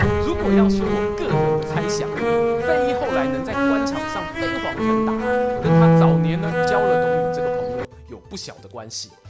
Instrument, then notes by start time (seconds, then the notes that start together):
double bass
0.00 G#3
0.42 G3
0.87 G#3
1.30 D#3
1.74 G#3
2.19 A#3
2.61 B3
3.05 C4
3.52 C#4
3.92 D#4
4.34 E4
4.77 A3
5.20 B3
5.64 E3
6.49 B3